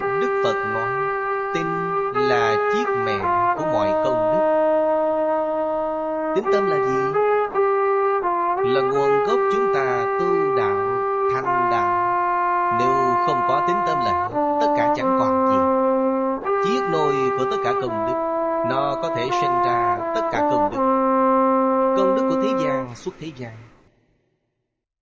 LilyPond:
\new Staff \with { instrumentName = "trombone" } { \time 4/4 \tempo 4 = 84 g'2. gis'4 | g'8 f'8 dis'2.~ | dis'4 g'4 gis'8 g'4 f'8 | g'8 gis'8 g'2. |
f'1 | d'4 c'2 g'4~ | g'4 e'2 f'4 | e'8 d'8 c'2. | }